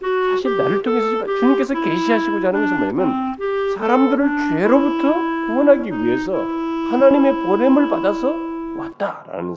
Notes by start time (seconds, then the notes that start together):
0.01 F#4
0.42 G4
0.83 A4
1.25 G4
1.71 E4
2.50 D4
2.94 C4
3.37 G4
3.78 A4
4.18 D4
4.60 E4
5.86 D#4
6.30 E4